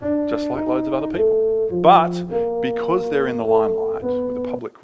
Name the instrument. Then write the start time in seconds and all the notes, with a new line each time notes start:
tuba
0.01 D4
0.56 D#4
1.16 A3
1.70 F3
2.31 A#3
3.44 A3
4.02 B3